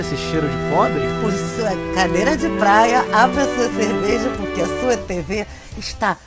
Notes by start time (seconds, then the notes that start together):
0.00 E3 B3 G4 E5
1.69 E4 B4
2.02 F#3 F#4
2.36 G3 A3 E4 C#5
2.71 A3
3.05 F#3 F#4 D5
3.38 B3 D4
3.70 G3 G4 E5
4.03 A3 C#4
4.37 D3 D4 F#4 D5